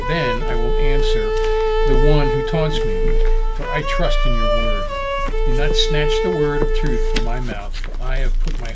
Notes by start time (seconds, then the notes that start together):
0.00 B4
0.40 A4
3.62 B4
3.82 C#5
4.03 D5
4.87 C#5
5.31 A4